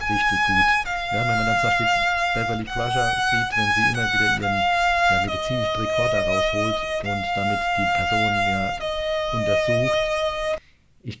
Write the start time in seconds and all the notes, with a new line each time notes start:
0.00 G#5
0.85 F5
2.66 F#5
3.51 G#5
3.94 F#5
4.42 F5
5.27 D#5
7.04 F5
8.80 D#5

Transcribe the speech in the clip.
richtig gut. Ja, wenn man dann zum Beispiel Beverly Crusher sieht, wenn sie immer wieder ihren ja, medizinischen Rekorder rausholt und damit die Person ja untersucht. Ich